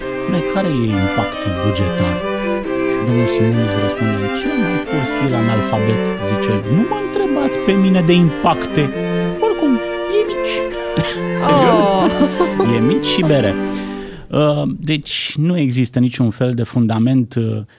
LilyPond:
<<
  \new Staff \with { instrumentName = "violin" } { \time 4/4 \tempo 4 = 136 c''2 f''4 dis''4 | d''2 c''2 | d''4 e''8 f''8 g''4 f''4 | e''4 d''2 c''4~ |
c''2.~ c''16 dis''8.~ | dis''4~ dis''16 d''2 c''8.~ | c''16 d''4 c''4.~ c''16 d''4 | c''8 b'8 a'8 b'8 g'2 | }
  \new Staff \with { instrumentName = "violin" } { \time 4/4 g'2 d''4. c''8~ | c''4 b'4 g'4 a'4 | g'2. a'8 b'8 | c''2 b'4 g'4~ |
g'2.~ g'16 f'8 g'16~ | g'16 a'4 ais'2 c''8.~ | c''16 ais'4 a'2~ a'8.~ | a'8 g'4 fis'8 d'2 | }
  \new Staff \with { instrumentName = "viola" } { \time 4/4 dis'2 d'4 dis'8 g'8 | gis'8 d'8 g'8 f'8 e'4 f'4 | d'4 c'4 d'4 c'8 d'8 | e'8 c'8 a'4 g'4 dis'4~ |
dis'2~ dis'8. d'8 c'8.~ | c'16 f'2.~ f'8.~ | f'2. d'4~ | d'2 b2 | }
  \new Staff \with { instrumentName = "cello" } { \time 4/4 c4 c'4 b4 c'4 | f4 g4 c4 a4 | b4 c'4 b4 a4 | g4 fis4 g4 c4~ |
c2~ c16 c'8 ais8 a8 g16~ | g16 f4 ais2 a8.~ | a16 ais4 f4.~ f16 fis4 | g4 d4 g2 | }
>>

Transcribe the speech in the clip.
Dom'le, care e impactul bugetar? Și domnul Simonis răspunde în cel mai pur stil analfabet, zice, nu mă întrebați pe mine de impacte, oricum, e mici. Serios? Oh. e mici și bere. Uh, Deci nu există niciun fel de fundament uh,